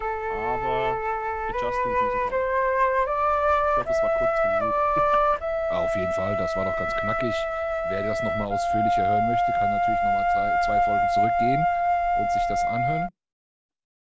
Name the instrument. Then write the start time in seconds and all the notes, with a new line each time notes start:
flute
0.00 A4
1.52 B4
2.30 C5
3.06 D5
3.85 E5
4.60 D5
5.40 E5
8.49 F5